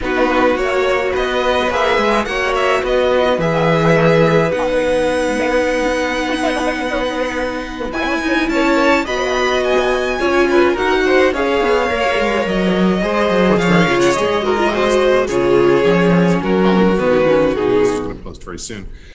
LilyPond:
<<
  \new Staff \with { instrumentName = "violin" } { \time 4/4 \tempo 4 = 106 b'4 cis''4 dis''4 e''4 | fis''8 e''8 dis''4 e''2 | fis''1~ | fis''2 gis''4 a''4 |
b''4 gis''2 fis''4 | f''2 dis''2 | f''8. fis''16 dis''2 cis''4~ | cis''4 ais'4 b'4 gis'4 | }
  \new Staff \with { instrumentName = "violin" } { \time 4/4 fis'2 b'2 | cis''4 b'2.~ | b'1~ | b'2. cis''4 |
dis''2 cis''8 b'8 ais'8 c''8 | cis''2. c''4 | cis''4. ais'8 c''4 gis'4~ | gis'4 fis'2. | }
  \new Staff \with { instrumentName = "viola" } { \time 4/4 dis'4 fis'2 gis'4 | fis'2 gis'2 | dis'1~ | dis'2 e'2 |
fis'2 f'4 fis'4 | gis'4 ais'2 gis'4~ | gis'8 f'8 gis'8 fis'16 f'16 fis'4 f'4 | cis'2 b8 cis'8 dis'4 | }
  \new Staff \with { instrumentName = "cello" } { \time 4/4 b4 ais4 b4 ais8 gis8 | ais4 b4 e2 | b1~ | b2 e'8 dis'8 cis'4 |
b2 cis'4 dis'4 | cis'8 b8 ais8 gis8 fis4 gis8 fis8 | f8 cis8 gis2 cis4 | f4 fis4 dis4 b,4 | }
>>